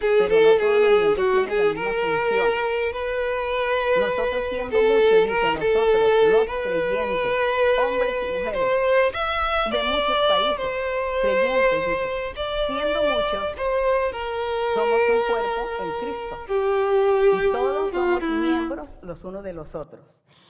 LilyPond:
\new Staff \with { instrumentName = "violin" } { \time 4/4 \tempo 4 = 102 gis'8 a'8 gis'4 fis'8 gis'8 ais'4~ | ais'4 b'2. | a'4 ais'8 a'4. b'4~ | b'2~ b'8 c''4 e''8~ |
e''8 d''4. c''2~ | c''4 d''2 c''4 | ais'1 | g'2~ g'8 f'8 e'4 | }